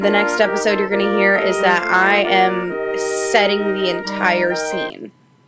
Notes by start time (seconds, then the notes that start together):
0.00 A#3 D4 F4 A#4
0.42 D#3 D#4 G4
0.67 A4 C5
0.89 A#3 F4 A#4 D5
1.32 A3 G4 D#5
1.58 G3
1.77 A3 F4 C5 F5
2.01 D#5
2.23 A#3 A#4 D5
2.66 D#3 G4 D#5
3.58 D#4
4.02 G3 D#4 A#5
4.48 D#3 G5
4.70 C5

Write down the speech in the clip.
the next episode you're going to hear is that I am setting the entire scene